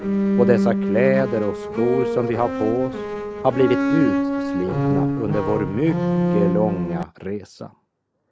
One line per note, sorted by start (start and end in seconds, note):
0.00 1.17 G3
1.17 1.75 G#3
1.75 2.34 A#3
2.39 2.93 C4
2.93 3.50 G#3
3.50 4.68 C#4
4.71 5.29 C#3
5.29 5.88 D#3
5.89 7.03 F3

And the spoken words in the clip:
Och dessa kläder och skor som vi har på oss har blivit utslitna under vår mycket långa resa.